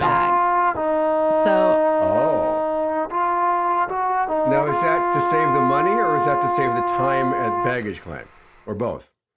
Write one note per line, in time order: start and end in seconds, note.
0.00 0.75 F4
0.75 3.09 D#4
3.10 3.88 F4
3.88 4.27 F#4
4.28 4.66 D#4
4.66 7.77 F4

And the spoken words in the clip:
bags. So Oh. Now, is that to save the money or is that to save the time at baggage claim or both?